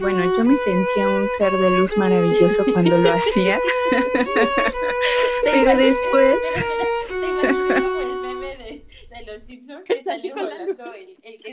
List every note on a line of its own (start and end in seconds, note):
0.00 0.45 F#4
0.45 1.40 B4
1.40 1.87 C#5
1.89 2.83 G#4
2.83 3.30 A#4
3.30 4.25 B4
4.25 4.72 C#5
4.72 5.43 B4
5.43 5.66 A#4
5.67 6.58 B4
6.58 7.05 A#4
7.09 8.51 F#4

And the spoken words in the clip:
bueno, yo me sentía un ser de luz maravilloso cuando lo hacía. Pero después... Te imaginé como el meme de, de los Simpsons que salió volando el, el, que